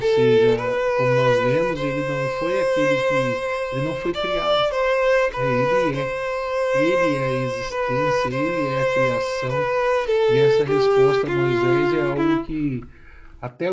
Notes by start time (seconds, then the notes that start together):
0.00 A4
0.58 B4
1.75 C5
4.14 D5
4.71 C5
5.33 B4
5.93 C5
7.71 B4
8.30 C5
9.49 B4
10.06 A4
10.66 G4
11.27 F4
12.16 E4